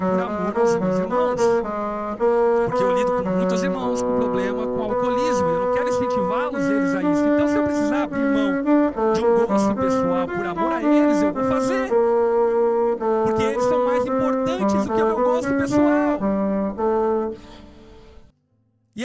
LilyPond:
\new Staff \with { instrumentName = "bassoon" } { \time 4/4 \tempo 4 = 111 fis8 gis8 ais8 fis8 b8 ais8 gis4 | ais4 b4 fis4 b,4~ | b,4 b2. | cis'4 d'2 cis'4 |
d'8 a8 ais8 g8 c'4 f'8 e'8 | d'4 c'4 ais2 | a4 b4 c'4 g8 a8 | b8 cis'8 d'4 g4 a4 | }